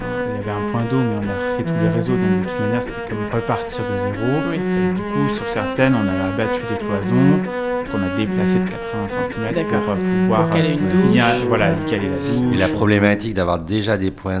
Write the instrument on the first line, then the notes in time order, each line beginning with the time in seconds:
cello
0.00 B3
0.42 G#3
0.80 A#3
1.25 B3
1.64 E3
2.08 F#3
2.44 B3
2.89 A#3
3.11 G#3
3.32 A#3
3.72 B3
4.14 C#4
4.55 F#3
4.96 G#3
5.37 A#3
5.56 C4
5.80 C#4
6.41 B3
6.60 A#3
6.80 G#3
7.03 F#3
7.44 B3
7.86 C#4
8.26 F#3
8.68 A#3
9.09 B3
9.32 A#3
9.53 G#3
9.94 F#3
10.36 E3
10.79 F#3
11.17 B2
11.59 E3
11.77 D#3
12.01 C#3
12.43 D#3
12.82 G#2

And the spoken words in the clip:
il y avait un point d'eau, mais on a refait tous les réseaux, donc de toute manière, c'était comme repartir de zéro. Et du coup, sur certaines, on a abattu des cloisons, qu'on a déplacé de 80 cm pour euh, pouvoir Pour caler une ouais. douche. y, a- voilà, y caler la douche. Et la problématique d'avoir déjà des points